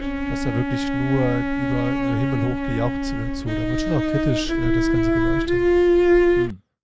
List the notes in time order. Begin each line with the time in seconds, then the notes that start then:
0.00 C#4
3.46 D#4
4.48 E4
5.48 F4